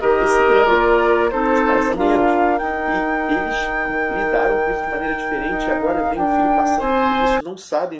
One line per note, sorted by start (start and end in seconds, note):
0.00 0.66 D#3
0.00 0.65 G4
0.00 1.30 A#4
0.00 0.65 D#5
0.65 1.32 A#3
0.65 1.30 F4
0.65 1.29 D5
1.29 1.96 C4
1.29 1.95 D#4
1.29 1.95 A4
1.29 1.94 C5
1.95 2.60 D4
1.95 2.58 F4
1.95 6.78 A#4
1.95 2.58 F5
2.58 7.40 D#4
2.58 3.88 D#4
2.58 5.81 G5
3.88 5.49 D#3
5.49 6.14 D#4
5.82 6.14 F5
6.15 6.81 D4
6.15 6.80 G5
6.78 7.40 C4
6.78 7.40 C5
6.78 7.40 G#5